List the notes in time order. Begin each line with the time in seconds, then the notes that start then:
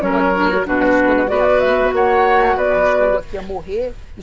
0.00 F#3 C#4 A#4 C#5
0.35 D4
0.49 F#4
0.65 B2 D4 F#4 B4
1.27 B3 F#4 B4 D5
1.60 E5
1.92 A#3 C#5 F#5
2.56 B3 B4 D5